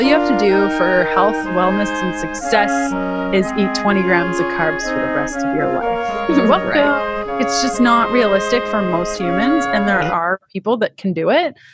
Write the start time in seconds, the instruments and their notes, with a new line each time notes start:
0.00 bassoon D4, clarinet F4, oboe A#4, flute F5
0.47 clarinet D#4, bassoon D#4, flute G5
0.96 bassoon D#3
1.43 bassoon G#3, oboe C5, flute G#5
2.40 bassoon C#4, clarinet C#4, oboe G#4, flute F5
2.89 bassoon F#3, oboe A#4, flute D#5
3.39 bassoon G#3, clarinet C4, oboe G#4
3.85 bassoon C#3, clarinet F4, flute C#5
4.81 bassoon C4, clarinet D#4, flute D#5
5.30 bassoon C#4, clarinet C#4, flute F5
5.56 bassoon C4, clarinet F4
5.79 bassoon A#3, clarinet A#4, oboe C#5
6.07 bassoon G#3
6.27 bassoon F#3, flute D#5
6.76 bassoon G#3, clarinet G#4, oboe C5
7.24 bassoon C#3, oboe C#5, flute F5
7.72 bassoon G#3, oboe C5, flute D#5
9.18 bassoon C#4, oboe C#5, flute F5
9.66 bassoon C#3
9.91 oboe B4